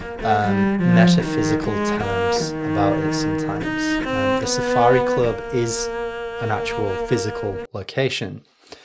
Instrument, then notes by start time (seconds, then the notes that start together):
cello
0.00 A#3
0.21 A3
0.44 G3
0.79 F3
1.23 D#3
1.64 G#3
2.00 A#3
2.40 D#3
3.63 D#4
4.04 C4
4.42 B3
5.25 A#3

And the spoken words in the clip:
um, metaphysical terms about it sometimes. Um, the Safari Club is an actual physical location.